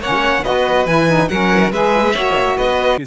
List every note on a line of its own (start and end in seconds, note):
0.00 0.43 A#3
0.00 0.43 C#4
0.00 0.42 C#5
0.00 0.44 F#5
0.42 0.85 B3
0.42 0.86 F#4
0.42 1.28 B4
0.42 0.86 D#5
0.85 1.28 E3
0.85 1.07 E4
0.85 1.28 G#5
1.07 1.29 D#4
1.28 1.71 F#3
1.28 1.72 C#4
1.28 1.72 A#4
1.28 1.71 F#5
1.71 2.14 G#3
1.71 2.14 G#4
1.71 2.13 B4
1.71 2.57 E5
2.13 2.57 A#3
2.13 2.98 F#4
2.13 2.56 C#5
2.57 2.98 B3
2.57 2.98 B4
2.57 2.98 D#5